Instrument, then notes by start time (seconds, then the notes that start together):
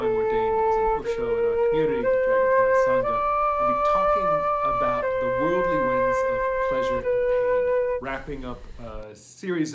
flute
0.00 A4
1.04 A#4
2.02 C5
3.02 D5
5.02 C5
7.02 B4